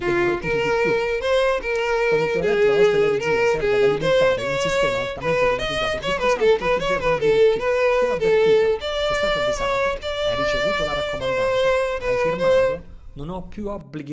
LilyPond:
\new Staff \with { instrumentName = "violin" } { \time 4/4 \tempo 4 = 150 f'4 ais'2 c''4 | ais'2 gis'2 | ais'4 gis'4 c''4 cis''4~ | cis''4 b'4 dis''4 cis''8 b'8 |
a'8 b'8 cis''8 b'8 a'4 b'4~ | b'8 a'4. d''2 | cis''4 d''2. | c''2 b'4 c''4 | }